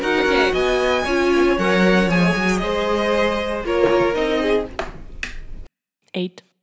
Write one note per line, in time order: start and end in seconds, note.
0.00 0.25 D#4
0.00 1.04 F#4
0.00 0.52 A#4
0.00 0.54 F#5
0.25 0.50 C#4
0.52 1.05 B3
0.52 1.04 D#5
0.52 1.57 G#5
1.04 1.57 C#4
1.04 1.59 F4
1.04 2.59 C#5
1.58 2.06 F#3
1.58 2.09 A#4
1.58 2.10 F#5
2.06 2.32 F3
2.06 3.64 G#4
2.06 2.57 G#5
2.36 2.62 F#3
2.57 3.64 G#3
2.57 3.65 C5
2.57 3.61 D#5
3.64 4.15 A#3
3.64 4.13 F4
3.64 4.41 A#4
3.64 4.14 C#5
4.13 4.67 C4
4.13 4.65 D#4
4.13 4.66 D#5
4.41 4.66 G#4